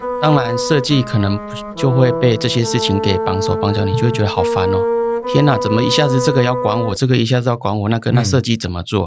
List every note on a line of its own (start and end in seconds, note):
0.00 0.85 B3
0.89 1.74 G#3
1.74 2.61 E3
2.61 4.34 A3
4.34 5.21 A#3
5.21 6.95 B3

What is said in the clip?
当然设计可能就会被这些事情给绑手绑脚，你就会觉得好烦哦！天哪，怎么一下子这个要管我，这个一下子要管我，那个那设计怎么做？